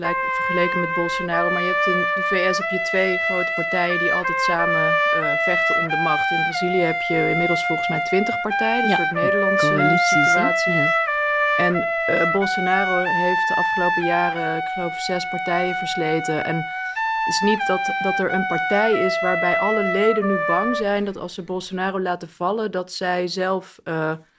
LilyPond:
\new Staff \with { instrumentName = "trumpet" } { \time 4/4 \tempo 4 = 92 c''2 d''2 | e''2 d''8 c''8 d''4 | e''4 g''4 f''2~ | f''4 g''4 d''4 f''4 |
e''4 d''4 e''4 fis''4 | a''4. g''8 fis''2~ | fis''2 a''4 g''4 | fis''4 e''2 d''4 | }